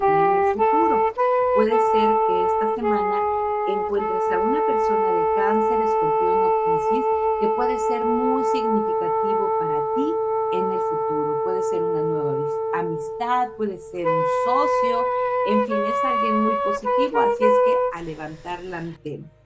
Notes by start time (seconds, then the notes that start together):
0.00 G4
0.56 A4
1.16 B4
1.67 A4
2.79 G#4
3.94 A4
14.02 B4
15.67 C#5
16.83 B4
17.11 A#4
17.39 B4